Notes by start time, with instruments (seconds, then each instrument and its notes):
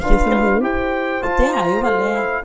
0.00 tuba D4, trombone F4, horn B4, trumpet F5
0.60 tuba E4, trombone G4, horn C5, trumpet G5
1.21 trombone F4, tuba F4, trumpet A5
1.53 trumpet A#5
1.82 tuba A3, trumpet F5
2.13 trombone E4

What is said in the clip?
Ikke som hun. Og det er jo veldig